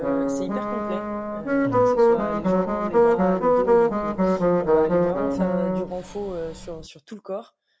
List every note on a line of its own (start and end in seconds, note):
0.00 0.48 C#3
0.48 1.44 G#3
1.44 1.69 C#4
1.71 1.95 B3
1.95 2.17 A#3
2.17 2.41 G#3
2.43 2.65 F#3
2.65 2.90 G#3
2.92 3.16 A#3
3.17 3.40 F#3
3.40 3.64 B3
3.65 3.89 A#3
3.89 4.14 G#3
4.17 4.39 F#3
4.39 4.63 F3
4.65 4.88 D#3
4.88 5.12 F3
5.13 5.37 C#3
5.37 5.85 F#3